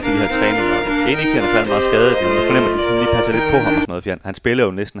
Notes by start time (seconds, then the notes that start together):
0.00 A#3 D4 A#4 F5
0.28 C4 D#4
0.55 D4 F4
0.84 A#3 D4
1.12 D#4 G5
1.38 D4 F4 F5
1.63 C4 G4 C5 D#5
1.94 A#3
2.19 A3 F4
2.77 A#3 A#4 D5
3.31 D#3 D#4 G5
3.60 D4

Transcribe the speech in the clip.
til de her træninger. Det er egentlig ikke, fordi han er særlig meget skadet, men man fornemmer, at de sådan lige passer lidt på ham og sådan noget, for han, han spiller jo næsten